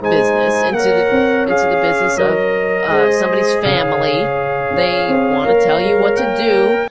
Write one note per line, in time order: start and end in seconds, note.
0.00 0.71 G#3
0.00 0.73 D#4
0.00 0.73 C5
0.00 0.73 G#5
0.71 1.07 A#3
0.71 1.48 A#4
0.71 2.91 C#5
0.71 1.45 F#5
1.11 1.46 C4
1.46 2.17 C#4
1.46 2.16 G#4
1.46 2.17 F5
2.16 2.88 F#3
2.16 2.88 A#4
2.16 3.62 D#5
2.88 3.61 G#3
2.88 5.43 G#4
2.88 3.63 C5
3.64 4.70 C#3
3.64 6.88 C#5
3.64 6.16 F5
4.70 5.06 C#4
5.07 5.44 C4
5.43 5.81 A#3
5.43 6.88 A#4
5.83 6.16 G#3
6.16 6.88 A#3
6.16 6.88 G5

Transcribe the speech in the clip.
business, into the into the business of uh, somebody's family. They want to tell you what to do,